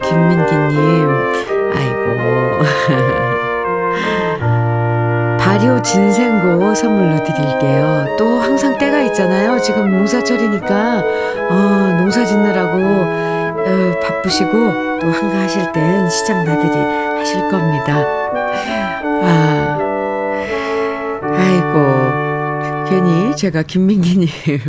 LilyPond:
<<
  \new Staff \with { instrumentName = "trumpet" } { \time 4/4 \tempo 4 = 82 c''4. d''8 dis''2 | d''4 c''4 ais'2 | f''4 g''2 ais''4 | gis''4 fis''8 e''4 fis''4 gis''8~ |
gis''8 fis''4 gis''4 e''4 fis''8~ | fis''8 gis''4 a''4 fis''4 a''8~ | a''4 g''4 fis''4 e''4~ | e''4 d''2. | }
  \new Staff \with { instrumentName = "horn" } { \time 4/4 g'4 f'4 ais'4 c''4~ | c''8 ais'4 a'8 f'2 | ais'2 c''4 cis''4 | b'8 c''4 gis'4 b'4.~ |
b'8 a'4 gis'4 cis''4 b'8~ | b'4. a'2~ a'8~ | a'8 d''4 e''8 a'4 b'4 | a'1 | }
  \new Staff \with { instrumentName = "trombone" } { \time 4/4 dis'8 d'8 c'4 g'4 f'4~ | f'4. dis'8 d'2~ | d'4 dis'2.~ | dis'4. cis'4 dis'4 e'8~ |
e'8 dis'4 e'2 fis'8~ | fis'8 e'2 d'4. | e'8 fis'4 e'8 d'2 | cis'4 fis'2. | }
  \new Staff \with { instrumentName = "tuba" } { \time 4/4 c'8 ais8 a4 g4 a4 | ais4 f4 ais,2 | ais4 dis'8 d'8 c'8 ais8 gis8 g8 | gis4. cis'4 b8 a8 gis8~ |
gis8 fis4 e4 a4 dis'8~ | dis'8 e'4 cis'4 d'4. | cis'8 a8 b8 cis'8 d'4 g4 | a4 d2. | }
>>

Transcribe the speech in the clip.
김민기님. 아이고. 발효 진생고 선물로 드릴게요. 또 항상 때가 있잖아요. 지금 농사철이니까, 어, 농사 짓느라고, 어, 바쁘시고, 또 한가하실 땐 시장 나들이 하실 겁니다. 아, 아이고, 괜히 제가 김민기님